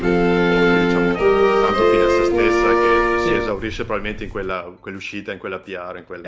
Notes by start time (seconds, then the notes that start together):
0.00 F3 C4 A4 F5
1.14 G3 G4 A#4 D#5
1.72 A3 F4 C5
2.30 A#3 A#4 D5